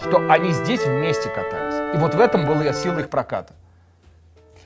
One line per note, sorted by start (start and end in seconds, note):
0.00 0.75 E3
0.00 0.75 G4
0.00 0.77 B4
0.00 1.54 E5
0.75 1.52 A3
0.75 3.06 A4
0.75 1.54 C#5
1.55 2.31 D4
1.55 2.71 D5
1.55 3.07 F#5
2.31 3.07 D3
2.71 3.07 C5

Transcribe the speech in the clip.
Что они здесь вместе катались. И вот в этом была сила их проката.